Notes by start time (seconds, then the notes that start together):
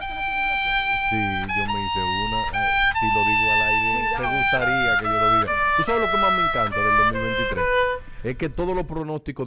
0.00 G5
1.48 G#5
1.68 A#5
2.53 G5
2.94 A5
4.22 G5
4.60 F5
5.03 E5
5.46 D5
5.86 E5
6.71 D5
7.13 C5
7.56 B4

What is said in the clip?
a hacer una cirugía plástica. Sí, yo me hice una. eh, si lo digo al aire, Cuidado, te gustaría muchacho. que yo lo diga. ¿Tú sabes lo que más me encanta del 2023? Es que todos los pronósticos